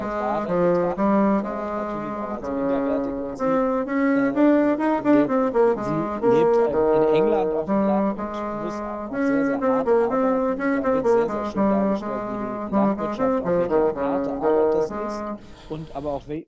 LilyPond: \new Staff \with { instrumentName = "bassoon" } { \time 4/4 \tempo 4 = 125 gis4 f4 g4 gis4~ | gis4 cis2 c'4 | cis'4 d'4 dis'8 d'8 c'8 ais8 | gis4 ais4 dis2 |
g4 gis2 cis'4 | c'8 ais8 c'4 cis'8 c'8 ais8 gis8 | g4 gis4. g8 gis8 c'8 | f8 dis8 cis4 dis4 gis4 | }